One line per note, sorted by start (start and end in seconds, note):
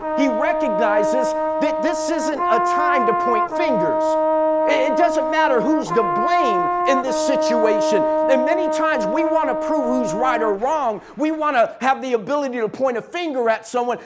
0.00 2.35 D#4
2.37 3.50 F4
3.50 5.85 D#4
5.89 7.05 F4
7.05 10.58 D#4